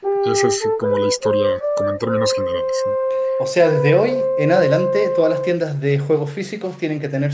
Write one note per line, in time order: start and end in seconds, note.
0.02 0.60 G4
0.60 0.80 A4
0.80 1.20 B4
1.21 1.60 C5
1.60 2.00 D5
2.01 3.59 C5
3.59 3.99 B4
4.00 5.60 C5